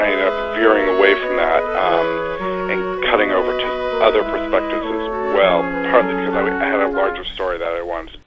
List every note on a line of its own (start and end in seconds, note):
0.00 0.59 G#3
0.00 0.61 G#4
0.00 0.60 B4
0.00 1.20 E5
0.59 1.19 A#3
0.59 1.51 F#4
0.59 1.52 C#5
1.20 1.80 B3
1.20 1.80 D#5
1.51 1.65 G#4
1.51 2.39 B4
1.65 1.80 A4
1.80 2.38 E3
1.80 2.39 G#4
1.80 3.00 C#5
2.38 2.98 F#3
2.38 4.19 F#4
2.38 2.96 A#4
2.96 3.61 B2
2.96 5.07 B4
2.96 4.19 D#5
3.61 3.90 B3
3.90 4.20 A#3
4.19 4.80 G#3
4.19 5.08 E4
4.19 4.49 E5
4.52 4.81 D#5
4.81 5.41 A3
4.81 5.71 C#5
5.08 5.38 F#4
5.08 5.40 A4
5.40 5.99 F3
5.40 7.23 C#4
5.40 6.30 G#4
5.72 6.01 B4
5.99 6.59 F#3
5.99 6.60 A4
6.30 6.90 F#4
6.59 7.19 C#3
6.59 7.20 G#4
6.91 7.21 F4